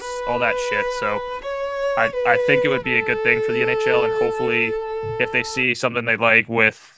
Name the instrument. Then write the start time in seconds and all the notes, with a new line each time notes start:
violin
0.00 B4
1.42 C#5
2.12 B4
2.83 A4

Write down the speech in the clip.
all that shit. So I I think it would be a good thing for the NHL and hopefully if they see something they like with